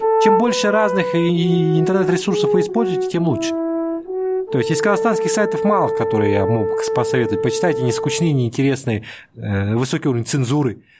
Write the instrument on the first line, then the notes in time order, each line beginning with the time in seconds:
horn
0.00 A4
0.44 B4
1.34 F#4
2.26 G#4
2.68 F#4
3.14 E4
4.04 F#4
4.47 A4